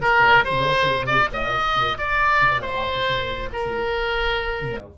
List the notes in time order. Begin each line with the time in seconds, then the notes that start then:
0.01 A#4
0.44 C5
1.06 D5
1.33 D#5
1.98 D5
2.61 C5
3.53 A#4